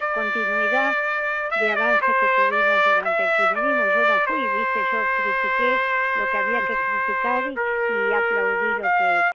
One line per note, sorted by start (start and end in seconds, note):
0.00 1.50 D5
1.50 1.75 E5
1.75 2.00 D5
2.01 2.51 C5
2.51 3.01 D5
3.04 3.55 E5
3.55 4.26 D5
4.26 7.54 C5
7.56 8.82 A#4
8.82 9.32 F5